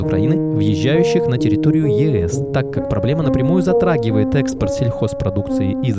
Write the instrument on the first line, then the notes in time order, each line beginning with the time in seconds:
tuba
0.01 D#3
0.93 A#3
1.36 D#3
1.82 G#3
2.32 C#3
2.75 C#4
3.21 C4
3.67 A#3
4.09 C4
4.60 C#4
5.47 C4